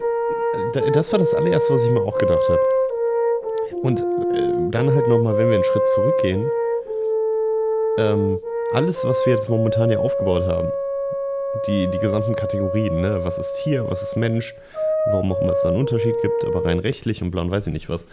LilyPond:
\new Staff \with { instrumentName = "horn" } { \time 4/4 \tempo 4 = 114 ais'4. a'8 ais'2 | c''4. ais'4 a'8 f'4~ | f'4 ais'4 c''2 | ais'4 a'2. |
ais'4 c''4 cis''2~ | cis''1~ | cis''1 | dis''4 cis''4 ais'2 | }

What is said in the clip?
Da- Das war das allererste, was ich mir auch gedacht habe. Und äh, dann halt nochmal, wenn wir einen Schritt zurückgehen, ähm, alles, was wir jetzt momentan hier aufgebaut haben, die, die gesamten Kategorien, ne? was ist Tier, was ist Mensch, warum auch immer es da einen Unterschied gibt, aber rein rechtlich und blau und weiß ich nicht was.